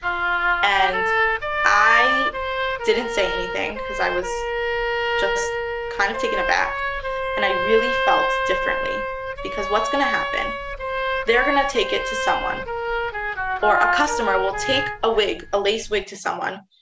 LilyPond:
\new Staff \with { instrumentName = "oboe" } { \time 4/4 \tempo 4 = 128 f'4. g'8 a'4 d''4~ | d''4 c''4 ais'2 | c''4 ais'2.~ | ais'4 c''4 cis''4 c''4~ |
c''1 | cis''2. c''4 | cis''4 c''2 ais'4 | gis'8 fis'8 f'4 ais'4 gis'4 | }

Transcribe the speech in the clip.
And I didn't say anything because I was just kind of taken aback. And I really felt differently because what's going to happen? They're going to take it to someone, or a customer will take a wig, a lace wig to someone,